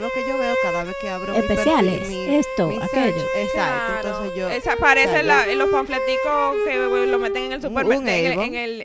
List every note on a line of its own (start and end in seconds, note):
0.00 0.84 C5
0.84 2.10 C#5
2.11 4.62 C5
4.62 5.23 A#4
5.23 5.44 G#4
5.44 5.86 G4
5.89 6.31 C5
6.32 6.51 A#4
6.51 6.72 G#4
6.72 7.56 G4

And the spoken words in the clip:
lo que yo veo cada vez que abro mi perfil, mi, esto, aquello. exacto, entonces yo Esa, parece los panfleticos que lo meten en el supermercado, en, el,